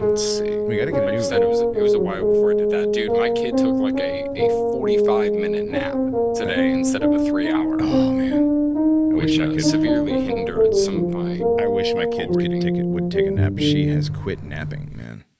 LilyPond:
\new Staff \with { instrumentName = "tuba" } { \time 4/4 \tempo 4 = 137 gis2 cis'4 ais4 | gis8 fis8 gis2 ais4 | c'4 cis'4 ais4 gis4~ | gis4 cis'8 c'8 ais4 c'4 |
d'4 dis'4 c'4 d'4 | dis'4 dis4 dis'8 d'8 c'8 ais8 | a8 g8 f4 ais2 | f2 g8 g,8 d4 | }